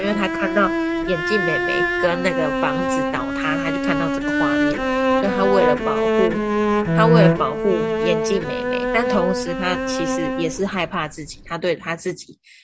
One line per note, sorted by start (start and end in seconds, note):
0.00 1.05 E4
1.05 2.09 F4
2.09 3.14 C4
3.16 4.21 C#4
4.21 4.74 D4
4.77 5.24 C4
5.24 5.77 B3
5.78 6.31 A3
6.33 6.85 G#3
6.86 7.36 E3
7.36 8.41 A3
8.43 9.46 B3
9.46 10.51 C4